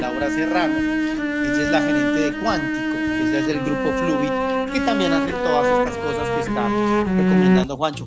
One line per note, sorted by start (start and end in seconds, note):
0.00 1.17 D#4
1.17 2.32 D4
2.32 3.50 D#4
3.53 4.68 C4
4.68 5.27 C#4
5.31 5.87 B3
5.87 6.46 A#3
6.47 7.05 G#3
7.05 7.64 F#3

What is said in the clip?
Laura Serrano. Ella es la gerente de Cuántico, que es del grupo Fluid, que también hacen todas estas cosas que está recomendando Juancho.